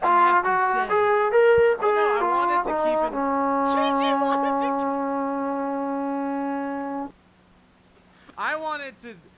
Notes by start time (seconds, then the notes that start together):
0.03 F4
0.43 F#4
0.89 G#4
1.32 A#4
1.81 G#4
2.20 F4
2.67 D#4
3.12 C#4